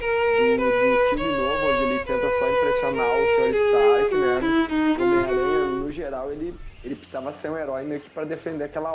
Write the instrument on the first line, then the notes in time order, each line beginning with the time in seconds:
violin
0.00 A#4
0.57 B4
1.17 C#5
2.05 B4
2.93 A#4
3.52 G#4
4.11 F#4
4.41 E4
4.69 D#4
4.98 F4
5.27 F#4